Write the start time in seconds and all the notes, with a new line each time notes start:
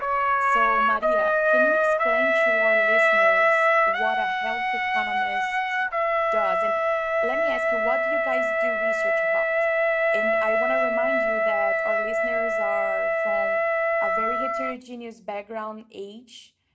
0.00 C#5
1.01 D#5
1.99 E5
3.93 F#5
5.91 E5